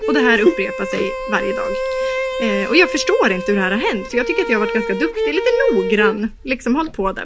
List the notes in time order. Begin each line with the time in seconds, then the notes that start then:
0.00 A4
0.40 C5
4.10 A#4
5.14 A4
5.33 A#4
5.96 A4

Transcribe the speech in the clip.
Och det här upprepar sig varje dag. Eh, och jag förstår inte hur det här har hänt för jag tycker att jag har varit ganska duktig, lite noggrann, liksom hållit på där,